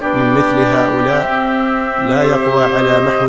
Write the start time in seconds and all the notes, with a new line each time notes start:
0.00 B3 D4 G4 D5
1.08 C4 E5
2.20 G4 C5
2.74 D#5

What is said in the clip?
من مثل هؤلاء لا يقوى على محو